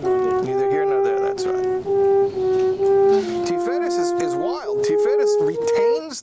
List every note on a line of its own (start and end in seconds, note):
0.02 0.45 F#4
0.45 1.36 G4
1.36 1.82 F#4
1.85 2.31 G4
2.32 2.76 F#4
2.76 3.22 G4
3.22 4.60 F4
4.63 5.54 G#4
5.54 6.00 A#4